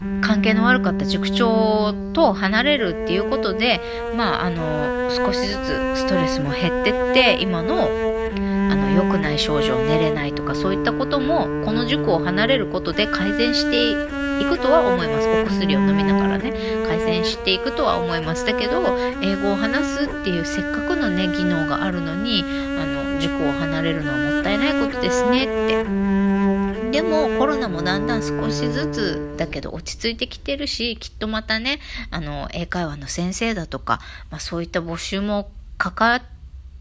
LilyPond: \new Staff \with { instrumentName = "cello" } { \time 4/4 \tempo 4 = 65 g2. a4 | ais4 b4 c'4 b4 | a4 g4 a4 d4~ | d2 d'4~ d'16 cis'8 b16~ |
b16 a8 g4 a4 ais4 b16~ | b8. cis'4 d'2 cis'16~ | cis'2 d'8 cis'8 b8 a8 | g4 a4 d2 | }